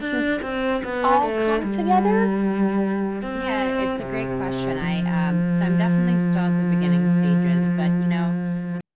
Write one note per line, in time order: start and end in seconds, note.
0.00 0.40 D4
0.42 0.82 C4
0.84 1.21 B3
1.21 1.61 A3
1.63 3.22 G3
3.22 3.99 C4
3.99 4.79 C3
4.81 8.81 F3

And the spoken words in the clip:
to all come together? Yeah, it's a great question. I um so I'm definitely still at the beginning stages, but you know,